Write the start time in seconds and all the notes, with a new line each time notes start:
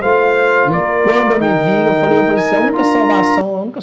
0.00 A3 F4 C5 F5
0.68 A#3 A#4 D5
1.37 D#3 D#4 G5
2.07 D#4
2.36 G#5
2.72 D4 F4 A#5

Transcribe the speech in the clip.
E quando eu me vi, eu falei, eu falei assim, a única salvação, a única